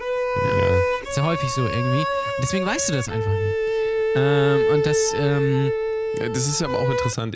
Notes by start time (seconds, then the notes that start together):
0.00 B4
1.04 C#5
3.08 A4
6.63 B4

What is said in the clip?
Ja. Ist ja häufig so irgendwie. Und deswegen weißt du das einfach nie. Ähm, und das, ähm, Ja, Das ist aber auch interessant.